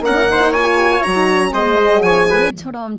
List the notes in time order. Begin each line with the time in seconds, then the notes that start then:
0.00 A#3 C#4 A#4 F#5
0.28 D#4 C5
0.50 F4 C#5 G#5
1.01 F#3 F#4 A#5
1.52 G#3 G#4 C5 D#5
2.01 F3 C#5 G#5
2.29 B4